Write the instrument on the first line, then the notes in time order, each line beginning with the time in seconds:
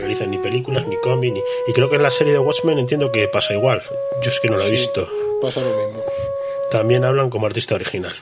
horn
0.01 F#4
0.66 G#4
0.83 A#4
1.26 B4
2.94 C#5
3.39 D#5
3.85 C#5
5.07 G#4
5.54 C5
5.91 C#5